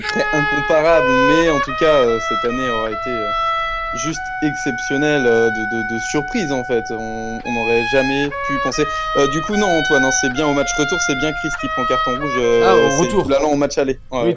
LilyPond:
\new Staff \with { instrumentName = "oboe" } { \time 4/4 \tempo 4 = 145 gis'2 b'4. cis''8 | dis''4 e''4 dis''4 e''4~ | e''2 fis''2~ | fis''1~ |
fis''2 gis''2 | cis''4 dis''2 fis''4~ | fis''4 f''2. | dis''4. cis''8 c''2 | }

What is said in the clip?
près incomparables, mais en tout cas, cette année aura été juste exceptionnelle euh, de, de, de surprise, en fait. On n'aurait jamais pu penser. Euh, du coup, non, Antoine, hein, c'est bien au match retour, c'est bien Chris qui prend le carton rouge. euh, Ah, au retour. L'allant au match aller. Ouais, Oui, ouais.